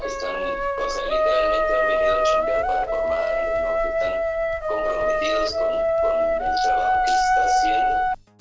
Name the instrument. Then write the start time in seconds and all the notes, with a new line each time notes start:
flute
0.00 C#5
1.08 D#5
2.41 E5
2.63 F#5
2.86 E5
4.60 D#5
5.51 E5
6.39 F#5